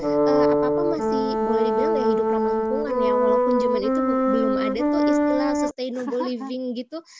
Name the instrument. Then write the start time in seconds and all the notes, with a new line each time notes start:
bassoon
0.00 D3
0.97 A3
2.85 B3
3.81 C4
4.77 D4